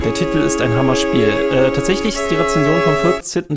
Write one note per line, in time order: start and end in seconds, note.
0.00 3.20 C#4
0.00 2.13 E4
0.00 2.12 G#4
0.00 2.15 C#5
2.13 3.21 G#4
2.13 3.20 C#5
2.13 3.21 E5